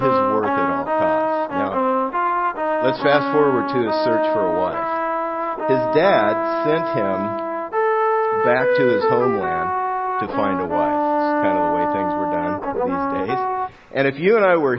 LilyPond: \new Staff \with { instrumentName = "trombone" } { \time 4/4 \tempo 4 = 140 c'4 cis'4 dis'4. cis'8 | c'4 f'4 dis'4 cis'4~ | cis'4 dis'2 e'4~ | e'4 dis'4 e'2~ |
e'2 a'2 | b'4 a'8 g'8 fis'2 | cis'4 d'2.~ | d'4. cis'16 b16 cis'4 fis'4 | }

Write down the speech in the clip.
his worth at all costs. Now, let's fast forward to his search for a wife. His dad sent him back to his homeland to find a wife. It's kind of the way things were done these days. And if you and I were